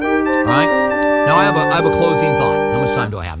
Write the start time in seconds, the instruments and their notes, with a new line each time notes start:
0.00 tuba D#4, trombone G4, horn A#4, trumpet G5
0.24 horn C5, trumpet A5
0.46 tuba D4, horn D5, trumpet A#5
0.69 tuba C4
0.89 tuba D4, trumpet A5
1.32 tuba D3, trombone F#4
1.57 horn C5
1.76 tuba G3, trombone D4, horn A#4, trumpet G5